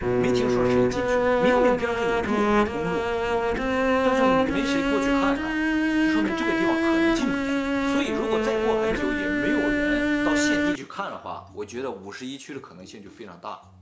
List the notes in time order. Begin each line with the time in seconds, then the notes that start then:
0.01 B2
0.92 B3
1.79 A#3
2.26 G#3
2.66 A#3
3.57 C4
4.49 C#4
5.36 D#4
6.28 E4
7.18 C#4
8.04 A3
8.96 D4